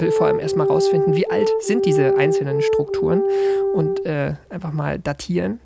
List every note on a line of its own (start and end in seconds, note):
0.00 0.40 A4
0.40 1.22 G4
1.24 1.63 A4
1.63 2.44 G4
2.47 2.86 A4
2.86 4.09 G4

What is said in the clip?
will vor allem erstmal rausfinden, wie alt sind diese einzelnen Strukturen und äh, einfach mal datieren,